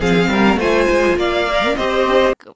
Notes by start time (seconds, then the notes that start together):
0.00 F3 C4 G#4 F5
0.27 G3 A#4
0.56 A3 F4 C5 G#5
0.89 G#3
1.15 A#3 D5 F5
1.48 A#4
1.75 C4 G4 C5 D#5